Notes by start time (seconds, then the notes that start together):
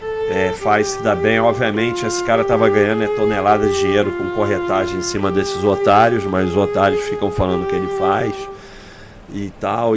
0.00 A4
0.59 G4
1.75 F4
2.31 G4
2.89 G#4
3.47 G4
4.02 F4
5.19 G4
6.35 G#4
7.46 G4